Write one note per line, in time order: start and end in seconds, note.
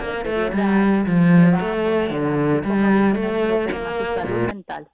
0.00 0.25 A#3
0.25 0.51 A3
0.52 1.05 G3
1.06 1.59 F3
1.60 2.10 A3
2.10 2.63 D3
2.64 3.15 G3
3.15 3.68 A3
3.71 4.24 A#3
4.24 4.50 A#2